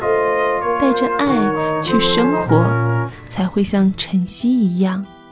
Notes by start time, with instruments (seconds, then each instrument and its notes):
0.00 tuba A3, trombone F4, horn C5, trumpet D#5
0.61 tuba A#3, horn A#4, trumpet C#5
0.93 trumpet C5
1.26 tuba D#3, trombone F#4, trumpet C#5
1.55 trombone D#4
1.85 tuba F3, trombone C4, horn A4, trumpet C5
2.21 trombone C#4
2.31 trombone D#4
2.45 tuba A#2, trombone C#4, horn F4, trumpet A#4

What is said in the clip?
带着爱去生活，才会像晨曦一样，